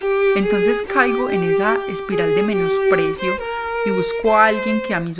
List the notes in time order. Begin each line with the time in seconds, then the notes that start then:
0.01 G4
0.42 G#4
0.87 G4
2.10 G#4
2.51 G4
3.18 C5
3.39 A#4
4.24 C5